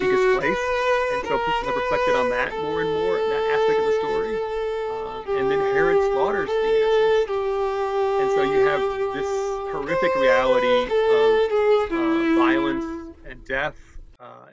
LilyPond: \new Staff \with { instrumentName = "violin" } { \time 4/4 \tempo 4 = 146 fis'4 b'2 ais'4 | b'2 a'2~ | a'1~ | a'8. g'2. a'16~ |
a'4.~ a'16 g'2~ g'16~ | g'1 | c''4. b'4 a'4. | gis'4 e'2. | }